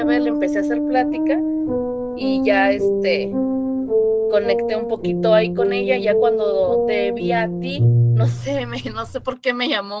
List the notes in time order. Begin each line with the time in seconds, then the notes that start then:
0.00 D4
1.11 D#4
1.67 B3
2.20 C4
2.78 G3
3.32 C4
3.88 A3
4.43 A#3
5.02 F3
5.56 G3
6.08 A3
6.66 A#3
7.19 F3
7.78 A#2